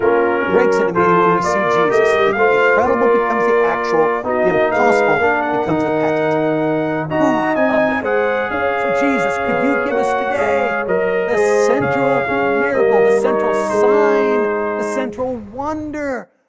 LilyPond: <<
  \new Staff \with { instrumentName = "trumpet" } { \time 4/4 \tempo 4 = 127 ais'2 c''4 d''4 | dis''4 f''4 d''2~ | d''4 dis''4 f''4. fis''8~ | fis''2. ais''4 |
gis''4 fis''4 f''2~ | f''4 fis''4 f''4 dis''4~ | dis''4 f''2 dis''4 | cis''4 c''2. | }
  \new Staff \with { instrumentName = "horn" } { \time 4/4 f'4 ais'4 a'4 ais'4~ | ais'4 c''4 ais'2~ | ais'4 fis'4 b'4 ais'4~ | ais'2. dis''4~ |
dis''4 c''4 cis''2~ | cis''1 | c''4 cis''4 gis'4 ais'4~ | ais'4 gis'2. | }
  \new Staff \with { instrumentName = "trombone" } { \time 4/4 cis'2 f'2 | g'4 f'2.~ | f'4 dis'2 d'4 | dis'2. fis'4 |
dis'4 gis'2.~ | gis'4 fis'4 gis'4 ais'4 | gis'2 cis'4 ais4 | dis'1 | }
  \new Staff \with { instrumentName = "tuba" } { \time 4/4 ais4 fis4 f4 ais4 | a8 g8 a4 ais2~ | ais4 b8 ais8 gis4 ais4 | dis2. dis'4 |
c'4 gis4 cis'2 | b4 ais4 gis4 fis4 | gis4 cis4 cis'4 g4~ | g4 gis2. | }
>>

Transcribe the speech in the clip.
breaks into meaning when we see Jesus. The incredible becomes the actual, the impossible becomes the patent. Ooh, I love that. So Jesus, could you give us today the central miracle, the central sign, the central wonder